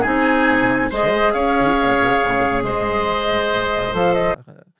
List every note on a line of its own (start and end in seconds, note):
0.00 0.91 C4
0.00 0.90 D#4
0.00 0.86 G#4
0.00 0.89 G#5
0.89 1.33 G#3
0.89 3.92 G#4
0.89 1.33 C5
0.89 1.32 D#5
1.32 2.19 C#4
1.32 2.63 C#5
1.32 2.61 F5
2.22 2.62 C#3
2.62 3.92 G#3
2.62 4.35 C5
2.62 3.94 D#5
3.92 4.35 F3
3.92 4.35 A4
3.92 4.13 F5
4.13 4.35 D#5